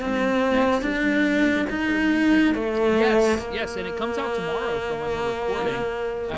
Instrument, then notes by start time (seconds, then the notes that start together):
cello
0.00 C4
0.81 D4
1.69 D#4
2.54 A3
3.38 A#3